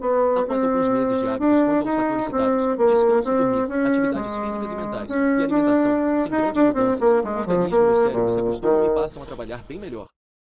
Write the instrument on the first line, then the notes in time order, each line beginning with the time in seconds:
bassoon
0.00 B3
0.47 C4
1.39 D4
1.84 D#4
2.31 C4
2.77 A#3
3.24 C4
3.68 C#4
4.14 G#3
5.08 C#4
5.49 D4
6.30 D#4
6.54 D4
6.73 C4
7.00 A#3
7.23 G#3
7.46 F3
7.70 A#3
8.10 A#2
8.61 D#3